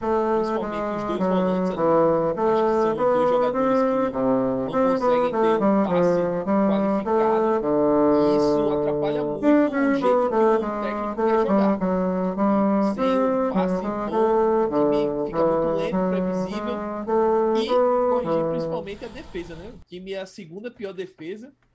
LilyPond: \new Staff \with { instrumentName = "bassoon" } { \time 4/4 \tempo 4 = 102 a4 gis4 fis4 e4 | a4 b4 c'4 c4 | c'8 b8 a8 g8 f4 g4 | a4 d2. |
d'8 cis'8 b8 a8 gis4 a8 g8 | fis4 g4 c'4 fis8 gis8 | a4 d4 e4 fis4 | gis4 a4 b4 e4 | }